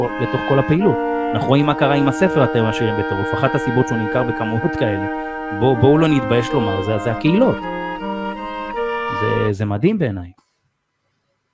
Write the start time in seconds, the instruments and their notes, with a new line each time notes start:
0.00 bassoon G#3, clarinet D#4, oboe C5, flute G#5
0.76 bassoon A#3, clarinet D4, oboe A#4, flute F5
1.54 bassoon D#3, clarinet D#4, flute G5
4.57 bassoon D#4
5.72 bassoon D4
6.08 bassoon C4, oboe C5
6.47 bassoon A#3
6.85 bassoon G#3, flute F5
7.22 bassoon G3, oboe A#4, flute A#5
7.60 bassoon F3, oboe G#4
7.99 bassoon G3, oboe A#4
8.35 bassoon G#3, oboe C5
8.73 bassoon A#3, clarinet A#4, oboe D5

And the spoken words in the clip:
לתוך כל הפעילות. אנחנו רואים מה קרה עם הספר אתם משאירים בטירוף, אחת הסיבות שהוא נמכר בכמויות כאלה, בואו בוא לא נתבייש לומר, זה, זה הקהילות. זה, זה מדהים בעיניי.